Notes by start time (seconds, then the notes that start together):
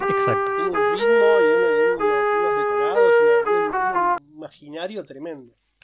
0.00 G4
0.74 G#4
0.98 A#4
1.99 G#4
2.95 A#4
3.45 G#4
3.72 F#4
3.93 F4